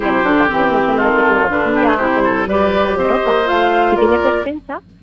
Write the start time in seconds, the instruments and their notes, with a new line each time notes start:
0.00 bassoon C3, clarinet E4, oboe G4, flute C5
0.24 bassoon D3, clarinet D4
0.48 bassoon E3, clarinet C4, flute G4
0.96 bassoon D#3, oboe F4, flute A4
1.48 bassoon D3, clarinet D4, flute B4
1.75 oboe G4
1.86 oboe G#4
1.96 bassoon C3, clarinet E4, oboe G4, flute C5
2.24 oboe A4
2.47 bassoon G3, clarinet G4, oboe B4, flute D5
2.96 bassoon C4, oboe C5, flute D#5
3.24 bassoon A#3
3.44 bassoon A3, clarinet F4, flute F5
3.95 bassoon A#3, oboe A#4, flute D5